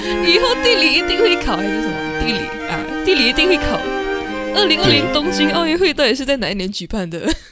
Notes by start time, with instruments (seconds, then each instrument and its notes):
0.00 cello G#3, viola F4, violin C5 G#5
0.27 cello A#3
0.47 cello C4, viola D#4
0.94 cello D4, viola F4, violin A#4 F5
1.43 cello D#4, viola D#4, violin G5
1.91 cello D#3
2.38 cello D#4
2.59 violin F5
2.87 violin G5
3.07 cello D4
3.31 cello C4, viola D4, violin D5
3.57 cello B3
3.77 cello C4, viola D#4, violin G4
4.01 cello A#3
4.26 cello G#3, violin C5
4.74 viola D4, violin D5 F5
4.95 viola C4, violin C5
5.20 cello G3, viola D4, violin B4 G5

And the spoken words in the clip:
以后地理一定会考还是什么地理啊？地理一定会考。二零二零东京奥运会到底是在哪一年举办的？